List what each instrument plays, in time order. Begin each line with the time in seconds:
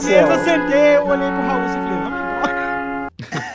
0.00 bassoon F3, clarinet D4, oboe G#4, flute B4
1.03 bassoon F#3, clarinet C#4, oboe F#4, flute A4
2.05 bassoon C#3, oboe F4, flute G#4